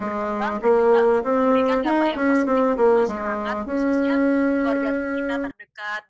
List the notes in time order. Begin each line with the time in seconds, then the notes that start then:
0.00 G#3
0.62 A#3
1.23 C4
1.84 D#4
2.15 C#4
2.45 C4
2.76 A#3
3.07 G#3
3.65 C#4